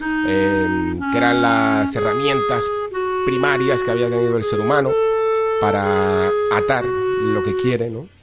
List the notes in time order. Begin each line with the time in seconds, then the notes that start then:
0.00 D#4
0.97 C#4
1.93 G#4
2.90 F#4
4.37 G#4
4.84 A4
5.80 G#4
6.77 F#4